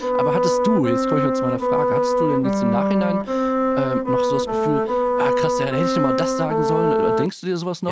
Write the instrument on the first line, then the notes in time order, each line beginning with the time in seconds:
bassoon
0.00 B3
0.81 C4
1.58 B3
2.43 G3
3.25 C4
4.04 B3
4.46 A3
4.86 B3
5.69 C4
6.48 A3